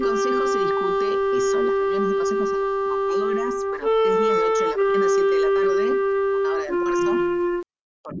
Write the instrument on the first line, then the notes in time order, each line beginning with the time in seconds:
clarinet
0.00 G4
3.81 A4
4.75 G4
6.68 F4